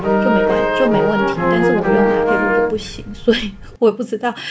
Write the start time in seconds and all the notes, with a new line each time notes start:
0.00 G3 D#4 A#4
0.48 G#3 C5
0.69 G#4
0.90 D#3 A#4
1.14 C#4 G4
1.35 F3 C4 F4 G#4
1.61 A#3
1.72 G#3
1.82 G3 A#3 D#4 G4
2.07 G#3
2.25 A#3 F4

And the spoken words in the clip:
就没关就没问题，但是我用 iPad 录就不行，所以我也不知道。